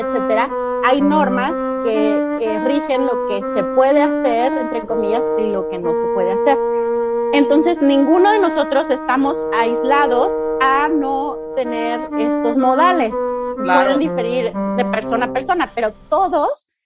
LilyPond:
\new Staff \with { instrumentName = "bassoon" } { \time 4/4 \tempo 4 = 124 c'4 b4 g4 c'4 | d'4 dis'4 b4 c'4 | d'4 dis'4 dis2 | ais1 |
dis'2. dis4~ | dis1 | dis'4 d'4 c'4 b4 | c'4 f4 g4 c4 | }